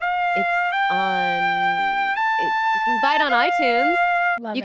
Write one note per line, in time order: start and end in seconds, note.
0.00 0.71 F5
0.71 2.16 G5
2.16 3.25 A5
3.28 4.38 F5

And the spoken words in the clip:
it's on. It, you can buy it on iTunes. Love you it.